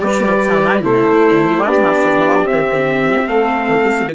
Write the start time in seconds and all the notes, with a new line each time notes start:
0.00 G3 G4 B4 D5
0.81 A3 E4 A4 C5
1.65 B3 D4 G4 D5
2.43 C4 E5
3.27 A3 A4 F5